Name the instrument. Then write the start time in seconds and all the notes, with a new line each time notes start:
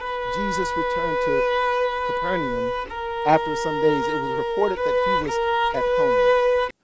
violin
0.00 B4
2.89 A#4
4.76 B4
5.27 A#4
5.74 B4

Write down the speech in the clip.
Jesus returned to Capernaum after some days, it was reported that he was at home.